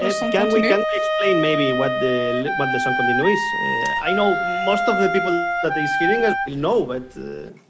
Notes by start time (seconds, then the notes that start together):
0.00 D#5
2.45 G5
3.22 A#5
4.04 F5
5.67 G5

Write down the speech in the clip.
Le Uh, Son can we can we explain maybe what the what Son Continu is? Uh, I know most of the people that is hearing us will know, but uh,